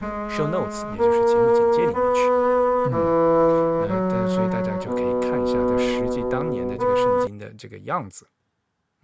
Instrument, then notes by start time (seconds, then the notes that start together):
bassoon
0.00 G#3
0.97 A#3
1.93 B3
2.90 E3
3.88 F#3
4.84 B2
6.77 B3